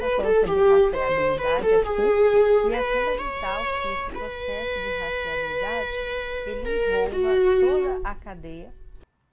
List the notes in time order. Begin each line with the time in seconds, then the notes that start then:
0.00 B4
0.24 A4
0.46 G4
0.93 C5
1.38 B4
1.62 A4
1.84 G#4
2.73 B4
3.18 C#5
4.15 B4
6.65 A#4
7.11 F#4